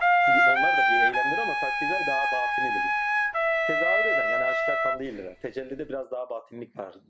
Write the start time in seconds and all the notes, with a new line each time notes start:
0.00 F5
0.55 G5
1.12 G#5
3.33 E5